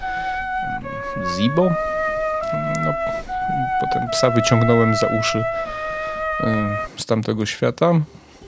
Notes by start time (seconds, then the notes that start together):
0.00 F#5
0.83 C#5
1.60 D#5
2.41 E5
3.26 F#5
4.06 E5
5.65 D#5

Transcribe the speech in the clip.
mm, Zibo. No, potem psa wyciągnąłem za uszy y, z tamtego świata.